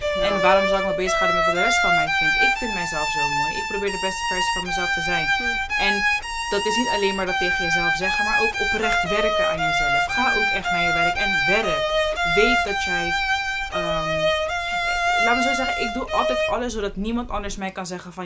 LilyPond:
\new Staff \with { instrumentName = "violin" } { \time 4/4 \tempo 4 = 116 d''2 e''4 f''4 | g''4 a''2~ a''8 ais''8~ | ais''4 g''2 gis''4 | ais''2 g''4. gis''8~ |
gis''8 g''8 f''8 dis''4 f''4 g''8~ | g''8 f''4 g''4 dis''4 f''8~ | f''8 g''2 dis''4. | f''2. dis''4 | }